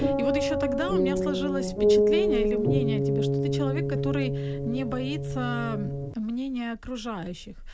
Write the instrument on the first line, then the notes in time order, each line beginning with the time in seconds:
tuba
0.00 C#4
0.88 F#3
1.76 G#3
2.66 C#3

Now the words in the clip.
и вот еще тогда у меня сложилось впечатление или мнение о тебе, что ты человек, который не боится мнения окружающих,